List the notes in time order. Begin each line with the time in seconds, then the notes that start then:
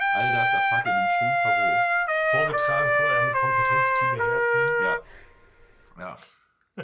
0.00 G5
0.84 F5
2.07 D#5
2.52 D5
3.33 C5
4.19 A#4